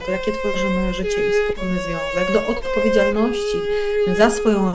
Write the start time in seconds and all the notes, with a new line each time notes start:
0.00 C5
1.02 G#4
1.56 C#5
2.62 C5
3.14 G#4